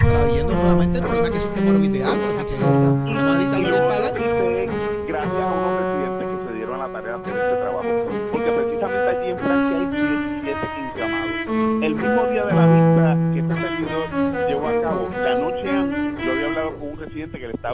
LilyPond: \new Staff \with { instrumentName = "double bass" } { \time 4/4 \tempo 4 = 115 ais4 f4 ais8 gis8 g4 | gis4 cis4 cis'4 b4 | ais4 gis4 fis2~ | fis2 b4 ais8 gis8 |
ais4 b4 cis'4 d'4 | dis'4 e'4 a4 b4 | e2 e'8 dis'8 cis'8 b8 | ais8 fis8 b4 cis'8 d'8 e'4 | }